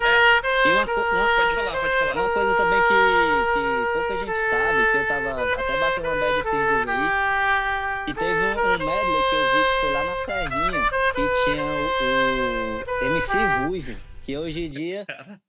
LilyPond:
\new Staff \with { instrumentName = "oboe" } { \time 4/4 \tempo 4 = 140 ais'4 c''4 ais'2 | c''4 ais'2.~ | ais'2 a'2~ | a'8 b'8 c''4 b'4 a'4 |
g'2. a'4 | ais'8 c''2.~ c''8 | f''8 e''8 d''8 c''8 b'4 c''4~ | c''2 b'4 g'4 | }